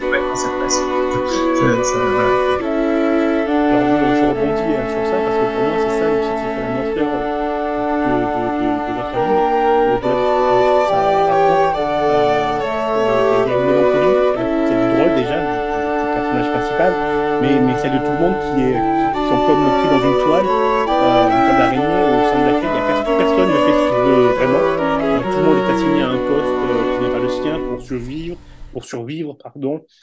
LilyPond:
<<
  \new Staff \with { instrumentName = "flute" } { \time 4/4 \tempo 4 = 69 b'4. cis''8 d''4 e''4 | fis''4 e''2. | fis''2~ fis''8 g''4 a''8~ | a''8 g''4 fis''4 e''4 d''8~ |
d''8 e''4 fis''2~ fis''8~ | fis''4. g''8 a''4 b''4 | g''4 fis''4 e''4 d''4 | cis''8 d''16 e''16 cis''4 b'2 | }
  \new Staff \with { instrumentName = "violin" } { \time 4/4 fis'2 b'4 a'4~ | a'1~ | a'2~ a'8 ais'4 d''8~ | d''4 cis''8 d''4 cis''4 b'8~ |
b'8 a'2.~ a'8~ | a'2 d''4. cis''8 | d''8 e''8 a'4 b'8 cis''4 b'8~ | b'8 ais'16 gis'16 ais'4 fis'2 | }
  \new Staff \with { instrumentName = "viola" } { \time 4/4 d'4. e'8 fis'4 e'4 | d'4 cis'2. | d'2.~ d'8 fis'8~ | fis'8 g'4 a'4. g'8 fis'8~ |
fis'8 e'4 d'2~ d'8~ | d'4. e'8 fis'2 | e'4 d'4. cis'8 d'8 fis'8 | g'8 cis'8 fis'8 e'8 d'2 | }
  \new Staff \with { instrumentName = "bassoon" } { \time 4/4 b2. cis'4 | d'4 a2. | d'2~ d'8 ais4 b8~ | b8 e4 d4 a4 b8~ |
b8 cis'4 d'2 d8~ | d2 d'8 cis'8 b8 a8 | b8 cis'8 d'4 gis8 ais8 b4 | e4 fis4 b,2 | }
>>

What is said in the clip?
et pas être à sa place. Alors je, rebondis euh, sur ça parce que pour moi c'est ça aussi qui fait la noirceur euh, de, votre livre. Au-delà de ce que ça raconte, il y, a une mélancolie, celle du drôle déjà, du, personnage principal, mais, celle de tout le monde qui, est, qui, sont comme pris dans une toile, une toile d'araignée au sein de laquelle il y a pers personne ne fait ce qu'il veut vraiment. Euh, tout le monde est assigné à un poste euh, qui n'est pas le sien pour survivre, pour survivre, pardon,